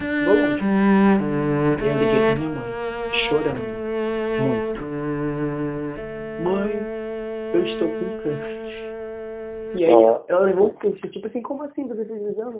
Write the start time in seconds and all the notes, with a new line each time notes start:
0.00 D4
0.60 G3
1.19 D3
1.80 A3
2.36 A#3
3.56 A3
4.79 D3
5.96 A3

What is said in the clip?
vou longe. E aí eu liguei pra minha mãe, chorando, muito. Mãe, eu estou com câncer. E aí ela levou um susto, tipo assim, como assim você fez exame?